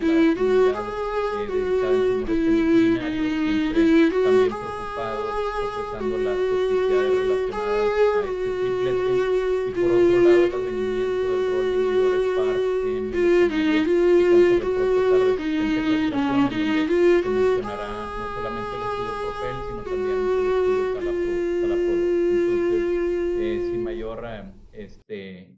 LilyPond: \new Staff \with { instrumentName = "viola" } { \time 4/4 \tempo 4 = 80 e'8 fis'8 gis'4 fis'4 e'4 | dis'4 e'8 fis'8 gis'2 | fis'2 gis'4 fis'4~ | fis'4 f'4 fis'2~ |
fis'4. f'8 dis'8 f'4 fis'8~ | fis'8 dis'4 cis'8 dis'8 f'8 fis'8 gis'8~ | gis'2~ gis'8 fis'4. | f'1 | }